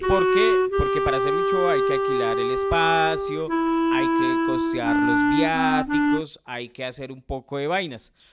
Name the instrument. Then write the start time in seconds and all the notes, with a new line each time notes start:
clarinet
0.01 F#4
0.69 G4
3.47 E4
4.81 D4
5.51 C4
5.86 D4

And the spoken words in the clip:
¿Por qué? Porque para hacer un show hay que alquilar el espacio, hay que costear los viáticos, hay que hacer un poco de vainas.